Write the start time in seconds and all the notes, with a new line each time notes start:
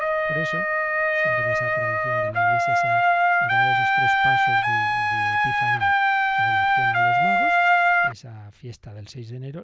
0.00 D#5
2.34 F5
3.48 G5
4.63 G#5
5.80 G5
6.94 F5